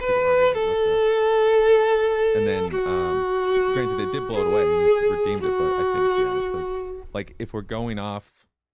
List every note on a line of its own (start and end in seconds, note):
0.00 0.54 B4
0.54 2.70 A4
2.71 4.33 F#4
4.33 5.40 G#4
5.40 7.02 F#4